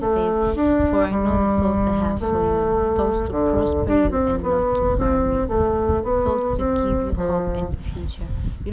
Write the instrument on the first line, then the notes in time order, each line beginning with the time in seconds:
bassoon
0.00 A3
0.54 D4
1.10 G3
2.20 A3
3.31 D3
3.87 D4
4.10 C4
4.43 B3
4.97 C4
5.48 A3
6.03 B3
6.57 C4
7.16 F3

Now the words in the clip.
says for i know the thoughts i have for you thoughts to prosper you and not to harm you thoughts to give you hope in the future. You